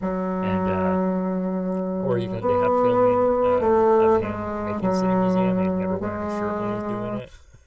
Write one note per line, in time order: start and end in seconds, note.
0.01 2.41 F#3
2.41 3.60 B3
3.60 4.20 A3
4.21 4.81 G#3
4.81 5.99 F#3
5.99 7.19 G#3